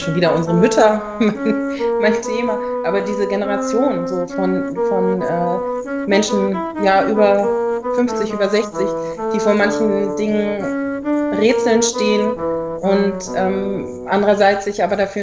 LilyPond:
\new Staff \with { instrumentName = "bassoon" } { \time 4/4 \tempo 4 = 136 cis'8 b8 a4 gis4 cis'4 | ais4 b2~ b8. c'16~ | c'4.~ c'16 cis'4 ais4 b16~ | b4~ b16 cis'8 dis'8 b8 e'8 dis'8 cis'16~ |
cis'16 b8 ais4 b8 a8 gis4 e16~ | e8. a4 d2~ d16 | cis'4 d'4 ais4 b4 | e4 fis4 b,2 | }